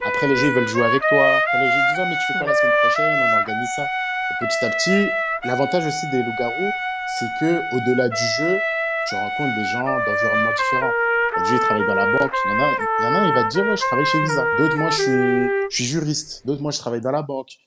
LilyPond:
\new Staff \with { instrumentName = "trumpet" } { \time 4/4 \tempo 4 = 122 b'4. cis''8 dis''4 f''4 | fis''4 d''4 e''4 fis''4~ | fis''4 e''2 fis''4~ | fis''1~ |
fis''8 e''2 fis''4. | d''4. c''8 ais'4 a'4 | ais'4 c''4 a'4. ais'8 | c''4 ais'4 a'8 g'4. | }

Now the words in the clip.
Après les jeux, ils veulent jouer avec toi. Après les jeux, ils disent, oh, mais tu fais quoi la semaine prochaine? On organise ça. Et petit à petit, l'avantage aussi des loups-garous, c'est que au-delà du jeu, tu rencontres des gens d'environnements différents. Il y a des gens qui travaillent dans la banque. Il y en a, il y en a un, il va te dire, ouais, je travaille chez Visa. Mm. D'autres, moi, je suis, je suis juriste. D'autres, moi, je travaille dans la banque.